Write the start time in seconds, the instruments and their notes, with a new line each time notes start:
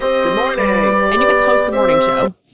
0.00 bassoon C4, viola G4, horn C5, oboe D#5
0.54 bassoon G3, horn B4, oboe D5
1.15 bassoon B3, horn D5
1.71 bassoon C4, horn C5, oboe E5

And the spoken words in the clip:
Good morning. And you guys host the morning show